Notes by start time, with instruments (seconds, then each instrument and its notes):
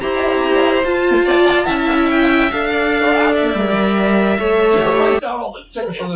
0.00 cello E4, viola G4, violin C5 A#5
0.83 cello F4, viola F4, violin A5
1.25 violin D5
1.65 cello C#4, viola E4, violin E5
2.10 violin G5
2.51 cello D4, viola A4, violin F5
2.70 violin D5
3.34 violin E5
3.54 cello G3, viola A#4
4.39 cello A3, viola A4, violin C#5
4.82 viola G4